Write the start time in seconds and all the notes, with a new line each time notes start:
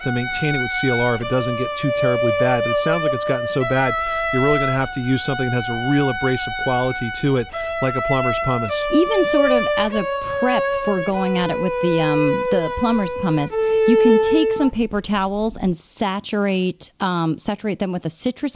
0.00 F#5
1.21 D5
3.59 E5
4.81 F#5
7.52 E5
8.69 D5
9.91 C#5
11.13 B4
13.49 A4